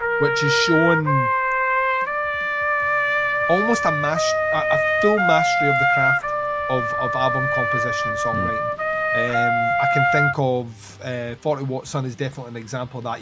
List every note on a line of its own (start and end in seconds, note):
0.00 1.03 A#4
1.05 2.05 C5
2.05 4.12 D5
4.14 5.17 D#5
5.17 6.20 F5
6.22 8.77 D5
8.77 9.29 D#5
9.32 10.34 F5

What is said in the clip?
which is shown almost a mas- a, a full mastery of the craft of, of album composition and songwriting. Um, I can think of uh, 40 Watt Sun is definitely an example of that,